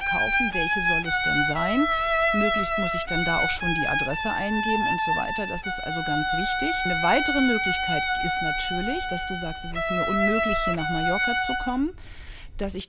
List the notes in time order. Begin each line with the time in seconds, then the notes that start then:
0.00 G5
0.52 G#5
1.04 F#5
1.55 E5
3.06 F#5
3.59 G#5
4.09 A5
5.62 F#5
9.74 E5
10.77 F#5